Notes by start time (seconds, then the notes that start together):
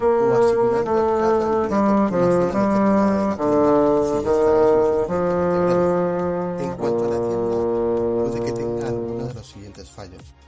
0.00 A#3
0.85 A3
1.69 G3
2.10 F3
2.52 G3
3.37 D3
4.23 D#3
5.07 F3
6.77 A#2